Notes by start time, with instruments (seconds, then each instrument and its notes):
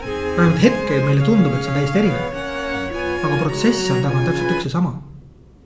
0.00 cello C4, viola D#4, violin G#4 G#5
0.60 cello G#3, viola G#4, violin C5
1.17 cello C#4, violin C#5 F5
2.03 cello B3
2.32 cello A#3, viola C#4, violin F#5
2.91 cello B3, viola F4, violin G#5
3.20 cello A#3
3.47 cello G#3, viola F#4, violin A#5
3.78 cello F#3
4.05 cello C#3, viola F4, violin G#5
4.38 violin B4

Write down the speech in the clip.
vähemalt hetkel meile tundub, et see on täiesti erinev. aga protsess seal taga on täpselt üks ja sama.